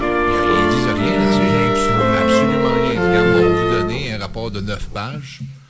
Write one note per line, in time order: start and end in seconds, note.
0.00 0.49 A#3
0.00 1.97 D4
0.00 0.99 F4
0.00 0.97 D5
0.52 0.98 A3
0.97 1.96 G3
0.97 1.97 A#4
0.97 2.93 E5
1.97 2.95 A3
1.97 2.95 C4
1.97 2.47 C5
2.47 2.95 A#4
2.95 3.93 F3
2.95 3.96 F4
2.95 3.94 A4
2.95 3.41 F5
3.41 3.91 D#5